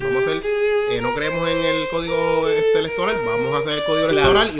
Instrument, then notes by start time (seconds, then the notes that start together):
violin
0.00 G4
0.42 G#4
0.98 A#4
1.20 C5
2.06 A#4
2.44 A4
2.85 A#4
3.69 D5
4.09 G4